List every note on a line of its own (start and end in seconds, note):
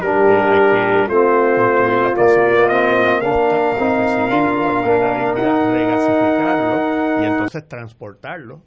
0.00 1.07 G3
0.00 1.10 D4
0.00 1.07 G4
0.00 1.08 A#4
1.07 2.14 A3
1.07 2.16 C4
1.07 3.21 F4
1.07 2.16 C5
2.16 2.69 A#3
2.16 3.77 A#3
2.16 2.68 D5
2.68 3.22 C4
2.68 3.21 D#5
3.21 3.76 D4
3.21 7.48 A#4
3.21 5.35 F5
3.78 4.30 C4
3.78 4.30 D#4
4.30 4.82 D4
4.30 4.84 F4
4.82 5.36 A#3
4.82 5.38 D4
5.35 7.48 D#4
5.35 7.48 F#5